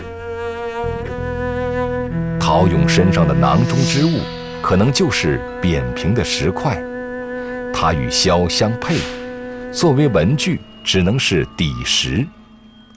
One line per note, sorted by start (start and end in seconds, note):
0.00 1.05 A#3
1.08 2.10 B3
2.10 4.19 E3
4.19 10.51 B3